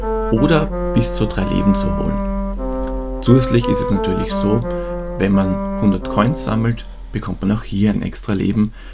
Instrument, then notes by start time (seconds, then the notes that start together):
bassoon
0.00 A3
0.35 G3
0.69 F3
1.38 G3
2.56 C3
3.25 C4
3.60 B3
3.92 A3
4.28 G3
4.61 F3
5.32 G3
5.98 C3